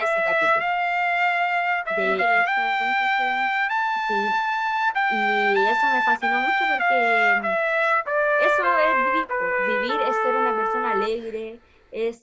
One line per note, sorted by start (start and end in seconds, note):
0.00 0.60 E5
0.60 1.84 F5
1.85 2.16 E5
2.18 2.46 F5
2.46 3.69 G5
3.69 4.93 A5
4.94 5.55 G5
5.55 6.17 A5
6.21 6.79 G5
6.79 7.41 F5
7.42 8.04 E5
8.06 8.63 D5
8.63 9.24 C5
9.29 9.88 B4
9.88 11.12 A4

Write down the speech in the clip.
ese capítulo. Interesante. Sí, y eso me fascinó mucho porque eso es vivir. po. Vivir es ser una persona alegre, es